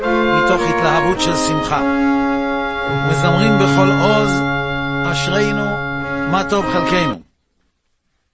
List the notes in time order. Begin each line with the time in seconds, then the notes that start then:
0.00 A3 F4 C5 F5
0.56 A#3 A#4 C#5
1.12 C4 D#4 G#4
1.20 D#5
1.70 C#4 F5
2.88 C#3
6.02 C#4
6.57 C4 D#4 D#5